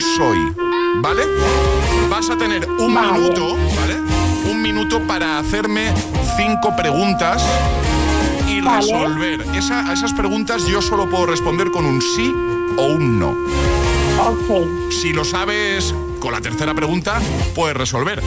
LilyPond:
\new Staff \with { instrumentName = "clarinet" } { \time 4/4 \tempo 4 = 113 e'4 f'4 g'4. f'8 | e'4 f'2 dis'4~ | dis'2.~ dis'8. ais16~ | ais2~ ais8. dis'4 cis'16~ |
cis'8. dis'4 cis'2 f'16~ | f'1~ | f'1~ | f'2. dis'4 | }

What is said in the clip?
soy, ¿vale? Vas a tener un Vale. minuto, ¿vale? Un minuto para hacerme cinco preguntas y Vale. resolver. Esa- a esas preguntas yo solo puedo responder con un sí o un no. Ok, Si lo sabes con la tercera pregunta, puedes resolver.